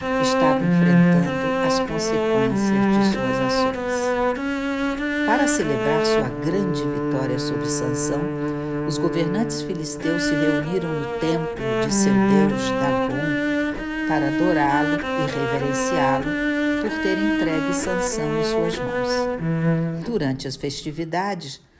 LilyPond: \new Staff \with { instrumentName = "cello" } { \time 4/4 \tempo 4 = 96 c'4 f4 c'4 a4 | g4 c'4 b4 cis'4 | d'4 a4 d2~ | d1 |
d'4 ais4. a8 g4 | c'4 d'4 dis'4. d'8 | c'8 ais8 c'4 d'4 dis'4 | cis'8 b8 a4 b4 e4 | }